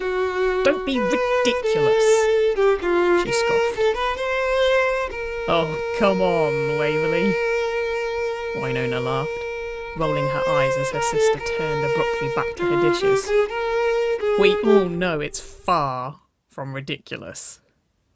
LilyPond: \new Staff \with { instrumentName = "violin" } { \time 4/4 \tempo 4 = 129 fis'2 b'4. a'8~ | a'4. g'8 f'4 ais'4 | a'8 b'8 c''2 ais'4~ | ais'1~ |
ais'1~ | ais'4. c''2 ais'8 | a'8 ais'2~ ais'8 f'4 | g'8 gis'8 ais'4. gis'4 g'8 | }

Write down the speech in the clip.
Don't be ridiculous, she scoffed. Oh, come on, Waverley. Wynonna laughed, rolling her eyes as her sister turned abruptly back to her dishes. We all know it's far from ridiculous.